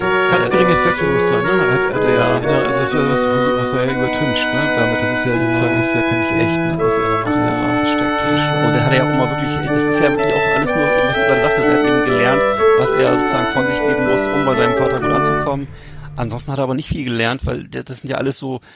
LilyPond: <<
  \new Staff \with { instrumentName = "oboe" } { \time 4/4 \tempo 4 = 124 cis''4 d''4 cis''2 | b'4 cis''4 dis''2 | fis''2. gis''4~ | gis''2 e''4 fis''4~ |
fis''1~ | fis''8 g''8 a''4 g''2 | fis''4 e''2 fis''4~ | fis''4 e''2 d''4 | }
  \new Staff \with { instrumentName = "trumpet" } { \time 4/4 ais'4 b'2 ais'4 | gis'4 fis'2. | b'1~ | b'2 cis''4 a'4~ |
a'1 | d''4 e''4 d''4 e''4~ | e''8 d''4. cis''8 b'8 a'4 | b'2 a'8 g'8 fis'4 | }
  \new Staff \with { instrumentName = "horn" } { \time 4/4 fis'2 gis'4 fis'4 | dis'8 e'8 dis'8 cis'8 b2 | dis'2. e'4~ | e'2. d'4~ |
d'1 | a'2 b'4 a'4~ | a'4 b'4 a'8 g'8 fis'8 e'8 | d'2 cis'4 a4 | }
  \new Staff \with { instrumentName = "tuba" } { \time 4/4 fis4 b4 f4 fis4 | gis4 ais4 b2~ | b2. e'4~ | e'4 e4 a4 d'4~ |
d'4 d2. | d'4 cis'4 b4 cis'4 | d'4 g4 a4 d'8 cis'8 | b8 a8 g4 a4 d4 | }
>>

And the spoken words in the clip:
Ganz äh, geringes Selbstbewusstsein, ne? Hat, hat er Ja. ja, also das, was, er versucht- was er ja übertüncht, ne? Damit, das ist ja Genau. sozusagen, ist ja kein nicht echt, ne? Was er da macht, Ja. versteckt, verschleiert. Und dann hat er ja auch immer wirklich, das ist ja wirklich auch alles nur eben, was du gerade sagtest, er hat eben gelernt, was er sozusagen von sich geben muss, um bei seinem Vater gut anzukommen. Ansonsten hat er aber nicht viel gelernt, weil das sind ja alles so,